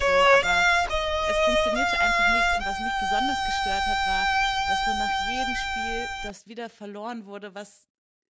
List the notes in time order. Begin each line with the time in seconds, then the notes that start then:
0.00 C#5
0.42 F5
0.89 D#5
1.75 F5
2.60 G5